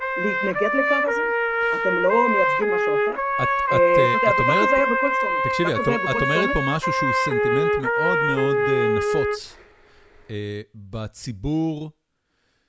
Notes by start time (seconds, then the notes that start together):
0.00 C5
0.54 D5
1.06 A#4
2.09 C5
2.61 G#4
3.16 C#5
3.67 C5
5.73 C#5
6.82 C5
7.30 G#4
7.84 A#4
8.36 G#4